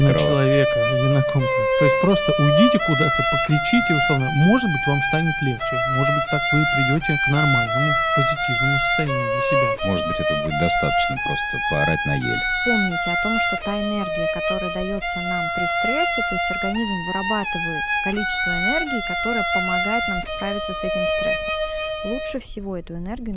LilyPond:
\new Staff \with { instrumentName = "violin" } { \time 4/4 \tempo 4 = 86 d''2 c''4 d''4 | e''4 f''4 g''2 | e''4 f''4 g''8 f''8 e''4 | f''4 cis''4 dis''4 f''4 |
gis''4. fis''4 f''4 dis''8~ | dis''4. f''2~ f''8 | ais''4 gis''4 fis''4 f''4~ | f''4 dis''2. | }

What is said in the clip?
Не на человека или на ком-то. То есть просто уйдите куда-то, покричите условно. Может быть, вам станет легче. Может быть, так вы придете к нормальному, позитивному состоянию для себя. Может быть, это будет достаточно просто поорать на ель. Помните о том, что та энергия, которая дается нам при стрессе, то есть организм вырабатывает количество энергии, которое помогает нам справиться с этим стрессом. Лучше всего эту энергию